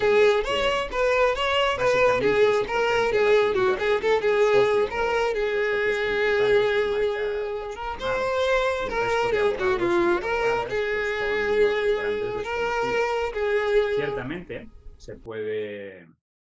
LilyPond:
\new Staff \with { instrumentName = "violin" } { \time 4/4 \tempo 4 = 135 gis'4 cis''4 b'4 cis''4 | b'4 gis'4 ais'4 gis'4 | fis'8 gis'8 a'8 gis'4. ais'4 | gis'1~ |
gis'4. ais'8 c''2 | ais'4 gis'8 fis'8 f'4 ais'4 | gis'1 | ais'2 gis'2 | }